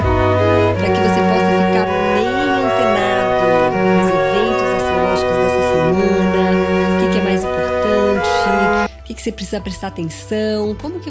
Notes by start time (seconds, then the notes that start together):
0.00 B3 D#4 F#4 D#5
0.38 E4 G#4
0.73 F#3 F#4 A#4 C#5
1.86 G#3 B4
2.21 A#3 C#5 F#5
2.61 E5
2.96 B3 D#5
3.36 B4
3.69 F#3 A#4 C#5
4.08 A#3 C#5
4.46 B3 D#5
4.82 B4
5.02 A#4
5.19 B2 B4
5.92 F#3 A#4 C#5
7.41 B3 B4 D#5
8.14 A#3 G#4 F5
8.53 G#3